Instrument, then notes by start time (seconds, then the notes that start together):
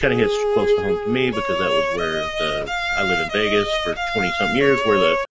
violin
0.01 G#4
1.32 C#5
1.98 D#5
2.66 F5
3.29 D#5
3.96 F5
4.60 C#5